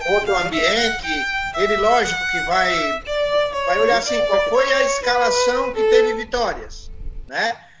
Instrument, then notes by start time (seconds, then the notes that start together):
violin
0.00 G5
0.26 F5
0.52 E5
0.76 F#5
1.02 G5
1.53 E5
2.02 F#5
2.51 E5
3.06 D5
3.52 C#5
4.05 D5
4.54 C#5
5.02 B4
5.74 A4